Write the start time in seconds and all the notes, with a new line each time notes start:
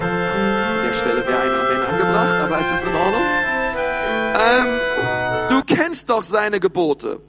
0.00 F3 A4 C5 F5
0.32 G3
0.61 A3
0.93 A#3
1.22 C4 G4 E5
1.86 F3 A4 F5
2.50 F4 G5
2.80 E4 G4 A5
3.12 D4 F4
3.43 C4 E4
3.73 B3 B4 G5
4.06 A3
4.34 B3 F#5
5.00 B2 D#4
5.30 A4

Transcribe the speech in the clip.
An der Stelle wäre ein Amen angebracht, aber es ist in Ordnung. Ähm, du kennst doch seine Gebote.